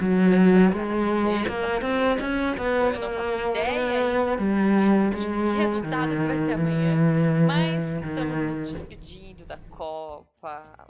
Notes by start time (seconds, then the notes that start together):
0.00 F#3
0.72 G#3
1.48 A#3
1.81 C4
2.20 C#4
2.57 B3
2.93 A#3
3.66 B3
4.38 G3
5.14 G#3
5.83 D#3
6.55 E3
8.01 D#3